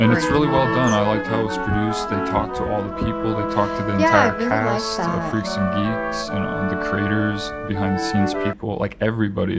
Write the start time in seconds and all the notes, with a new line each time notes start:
0.00 B3 D#4 F#4 B4
0.20 G#4
0.39 A3 E4 A4 C#5
0.82 E3 B4
1.02 G#4
1.11 D4
1.23 F#3 C#4 A4
1.46 D#4 F#4
1.55 C#4
1.66 G#3 B3 G#4
1.87 E4
2.07 A3 C#4 F#4
2.29 F#3
2.46 B3 D#4
2.70 B2 E4
2.83 A3
2.89 E3 G#3 E4
4.16 B4
4.58 A3 C#5
5.02 G#3
5.41 F#3 F#4 D5
5.82 E3 G4 C#5
6.25 D3 F#4 D5
7.71 D4 A4 F#5
7.93 E4
8.12 D4 F#4
8.32 G4 B4 E5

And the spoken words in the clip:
and it's really well done. I liked how it was produced. They talked to all the people. They talked to the Yeah, entire really cast of. Freaks and Geeks and uh, the creators, behind the scenes people, like everybody.